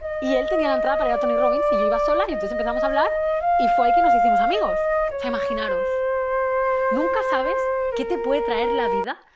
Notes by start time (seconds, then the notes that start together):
0.00 D#5
1.13 D5
2.27 D#5
3.40 F5
4.53 D#5
5.10 C#5
5.67 C5
7.91 A#4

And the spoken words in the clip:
y él tenía la entrada para ir a Tony Robbins y yo iba sola y entonces empezamos a hablar y fue ahí que nos hicimos amigos. O sea, imaginaros. Nunca sabes qué te puede traer la vida